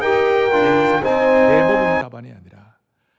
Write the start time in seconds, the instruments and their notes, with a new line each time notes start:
0.00 double bass D#4, trombone G4, horn A#4, trumpet G5
0.51 double bass D4, trombone F4
1.02 double bass C4, trombone D#4, horn C5, trumpet G#5